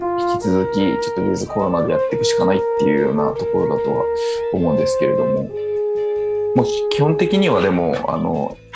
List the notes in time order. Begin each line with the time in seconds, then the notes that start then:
0.00 F4
0.41 A#4
1.48 D#5
1.71 D5
1.89 C5
2.09 A#4
3.14 A4
3.33 A#4
4.61 C5
5.48 G#4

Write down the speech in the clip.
引き続きちょっとウィズコロナでやっていくしかないっていうようなところだとは思うんですけれども、まあ、基本的にはでも、あの、